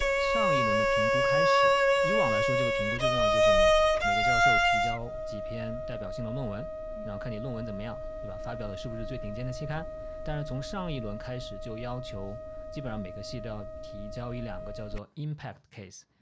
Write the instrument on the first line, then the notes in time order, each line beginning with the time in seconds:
violin
0.00 C#5
3.00 D#5
4.00 F5
4.97 D#5